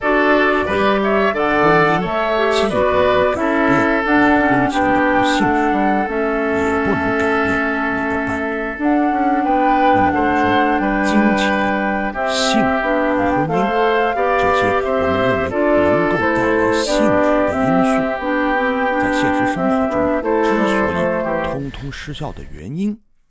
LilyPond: <<
  \new Staff \with { instrumentName = "flute" } { \time 4/4 \tempo 4 = 89 d''4. e''8 fis''4 e''4 | d''4 e''4 fis''4 g''4 | fis''4 e''2.~ | e''4 fis''4 g''4 fis''4 |
g''2 e''4. f''16 g''16 | f''2 e''4 d''4 | c''4 d''4 e''4 g''4~ | g''4 e''4 c''2 | }
  \new Staff \with { instrumentName = "oboe" } { \time 4/4 a'4 b'8 cis''8 d''4 cis''4 | b'4 a'2 g'4 | a'1~ | a'2 b'4 c''4 |
b'2 g'2 | c''4 d''4 c''4 a'4~ | a'4 g'2.~ | g'2 a'4. g'8 | }
  \new Staff \with { instrumentName = "clarinet" } { \time 4/4 fis'4 g'4 a'4. g'8 | fis'4 e'4 d'8 cis'8 d'4~ | d'4 cis'2.~ | cis'4 d'2.~ |
d'2 c'4 d'4 | a'4 g'2 f'4 | e'4 d'4 c'4 d'8 c'8 | d'4 c'8 d'8 e'4 a4 | }
  \new Staff \with { instrumentName = "bassoon" } { \time 4/4 d'4 g4 d4 a4 | b4 cis'4 d'4 b4 | a8 g8 a2.~ | a4 d'8 cis'8 b4 a4 |
g2 c'4 b4 | a4 b4 c'4 d'4 | a4 b4 c'4 b4~ | b4 c'8 b8 a8 g8 f8 e8 | }
>>